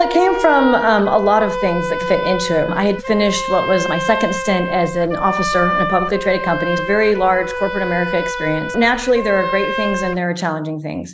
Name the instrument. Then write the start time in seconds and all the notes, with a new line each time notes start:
oboe
0.00 A#4
1.04 B4
3.02 C5
5.10 D5
6.11 C5
7.13 B4
9.14 C5